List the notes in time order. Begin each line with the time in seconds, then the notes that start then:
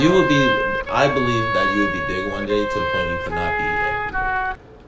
0.00 C5
0.85 C#5
2.47 C5
3.30 G#4
4.12 F#4